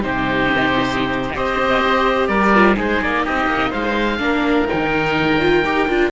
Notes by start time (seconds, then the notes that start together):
0.00 C3 D#4 G4 C5
1.34 C4 G4 C5 D#5
2.27 G3 A#4 D5
2.55 F4
2.74 G#3 D#4 G#4 C5
3.01 A#3 D5
3.24 C4 G4 D#5
3.46 A#3
3.70 G#3 C5 F5
4.18 A#3 D4 A#4
4.68 D#3 D#4 G5
5.39 F4
5.64 D#4 G4
5.88 D4 F4